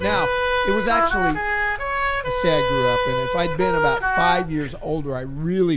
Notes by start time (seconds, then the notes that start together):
0.00 B4
0.89 E4
1.09 F#4
1.34 G#4
1.78 C#5
2.23 B4
3.58 A#4
4.00 F#4